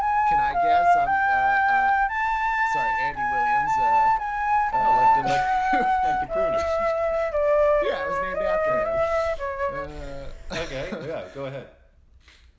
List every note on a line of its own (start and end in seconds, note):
0.00 0.52 G#5
0.53 1.05 F5
1.05 2.08 G5
2.08 3.12 A5
3.15 3.65 G#5
3.65 4.17 A5
4.18 4.70 G#5
4.71 5.21 A5
5.21 6.25 F#5
6.28 7.32 E5
7.32 7.83 D5
7.83 8.34 C#5
8.34 8.84 D#5
8.84 9.36 E5
9.38 9.90 C#5